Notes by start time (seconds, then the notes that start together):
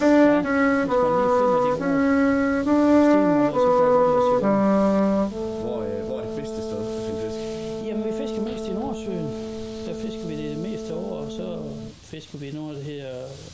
0.00 D4
0.43 C#4
0.87 B3
1.79 C#4
2.65 D4
3.52 B3
4.40 G3
5.28 A3